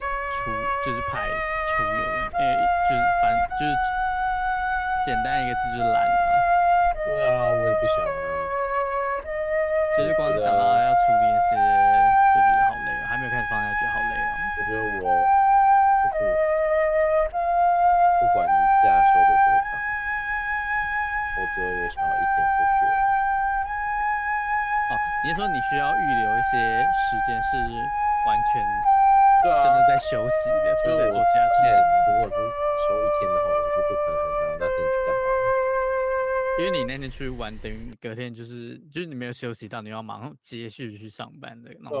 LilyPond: \new Staff \with { instrumentName = "flute" } { \time 4/4 \tempo 4 = 52 cis''4 dis''4 f''4 fis''4~ | fis''4 f''4 dis''4 cis''4 | dis''4 f''4 g''4 gis''4~ | gis''4 g''4 dis''4 f''4 |
g''4 gis''2 g''4~ | g''8 gis''4. g''2 | gis''4 g''8 f''8 dis''4 f''4 | d''2 c''2 | }